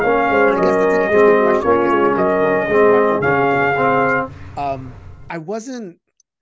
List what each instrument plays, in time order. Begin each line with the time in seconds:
0.00 tuba A#3, trombone C#4, horn C#5, trumpet F5
0.29 tuba G#3, horn C5
0.56 tuba F#3, horn A#4, trumpet D#5
1.08 tuba G#3, trombone C4, horn G#4
1.37 horn F#4
1.61 tuba A#3, trombone C#4, horn F4, trumpet C#5
1.90 tuba G#3
2.16 tuba F#3, horn A#4, trumpet D#5
2.66 tuba G#3, trombone C4, horn G#4
3.20 tuba C#3, trombone C#4, trumpet F5
3.76 trombone C4